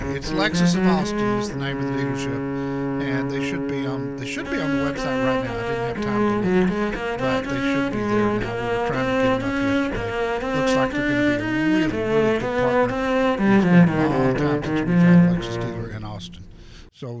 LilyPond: \new Staff \with { instrumentName = "cello" } { \time 4/4 \tempo 4 = 121 cis8 dis8 f8 fis8 gis4 cis4~ | cis1~ | cis4 cis'4 c'4 ais4 | gis4 fis8 gis8 ais8 c'8 cis'4 |
gis4 ais4 c'4 cis'4 | ais4 c'4 d'4 dis'4 | a4 b4 c'4 g8 f8 | dis8 c8 d8 dis8 f4 ais,4 | }